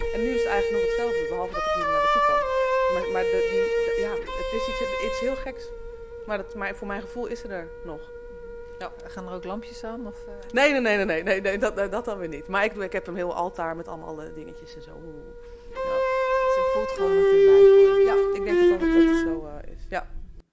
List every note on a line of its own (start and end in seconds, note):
0.00 1.51 A#4
1.53 1.82 D#5
1.82 2.42 D5
2.42 3.02 C5
3.02 4.23 A#4
4.26 5.44 C5
5.44 15.74 A#4
15.75 16.97 C5
16.97 18.48 G4
18.48 18.78 F4
18.80 19.40 E4